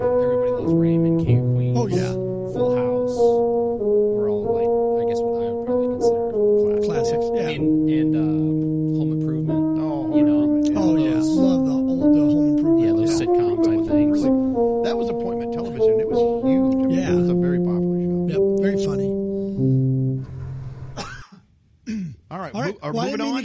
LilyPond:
\new Staff \with { instrumentName = "tuba" } { \time 4/4 \tempo 4 = 95 b4 e4 b,4 fis4 | b4 ais4 gis4 ais4~ | ais4 b8 ais8 gis4 ais4 | dis2. dis'4 |
d'4 dis'4 c'4 d'4 | e'4 f'8 e'8 d'8 c'8 ais4~ | ais4 a8 ais8 c'4 f4~ | f4 g2 c4 | }